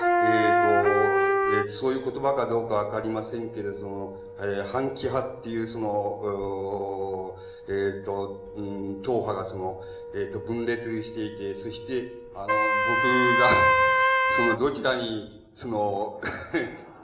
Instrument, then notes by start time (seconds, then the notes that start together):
trumpet
0.00 F4
0.84 G4
1.66 A#4
12.47 C5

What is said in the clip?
えっ、ー、と、えー、そういう言葉かどうかわかりませんけれど、その、えー、反旗派っていうその、えっ、ー、と、うん、党派がその、えっ、と、分裂していて、そして、あの、僕がその、どちらに、その